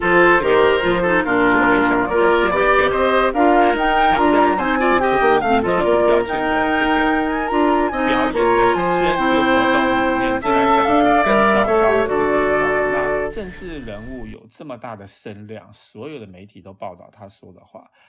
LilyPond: <<
  \new Staff \with { instrumentName = "flute" } { \time 4/4 \tempo 4 = 144 c''2. ais'4~ | ais'4 d''2 dis''4 | f''4 g''4 ais''4 gis''4 | g''4 f''8 dis''8 d''4 g''4~ |
g''4. gis''8 ais''4 gis''4 | ais''4 gis''4 g''2~ | g''4 a''4 f''4 e''4~ | e''4 d''2. | }
  \new Staff \with { instrumentName = "oboe" } { \time 4/4 a'4 ais'4. a'8 f'4~ | f'4 ais'4 d''4 c''4 | ais'2. c''8 d''8 | dis''4 f''8 a'8 ais'2~ |
ais'2. dis''4 | cis''4 c''2.~ | c''4 e''4. d''4. | cis''4 a'2. | }
  \new Staff \with { instrumentName = "clarinet" } { \time 4/4 f'4 g'4 f'8 dis'8 d'4~ | d'4 f'4 g'2 | f'4 dis'4 f'4 dis'8 f'8 | g'4 c'8 f'4. dis'4~ |
dis'2 f'4 dis'4 | f'2 e'2~ | e'4 a'2 ais'4 | a'8 g'8 fis'2. | }
  \new Staff \with { instrumentName = "bassoon" } { \time 4/4 f4 dis4 f4 ais,4~ | ais,4 ais4 b4 c'4 | d'4 dis'4 d'4 c'4~ | c'8 ais8 a8 f8 ais4 dis'4~ |
dis'2 d'4 c'4 | ais4 f4 c'2~ | c'4 cis'4 d'4 g4 | a4 d2. | }
>>